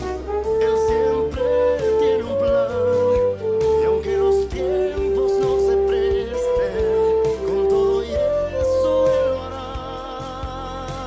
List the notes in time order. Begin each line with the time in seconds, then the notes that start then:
0.01 F#4
0.26 G#4
0.44 A4
1.36 B4
1.79 A4
2.26 C#5
2.69 B4
3.39 A4
4.03 G4
4.53 F#4
4.92 G4
6.29 B4
6.71 A4
7.38 G4
8.08 D5
8.52 C5